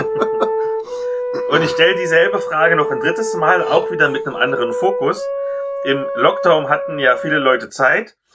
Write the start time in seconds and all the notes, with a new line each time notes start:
0.00 A4
0.86 B4
2.57 A4
4.31 B4
5.14 C#5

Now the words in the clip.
Und ich stelle dieselbe Frage noch ein drittes Mal, auch wieder mit einem anderen Fokus. Im Lockdown hatten ja viele Leute Zeit,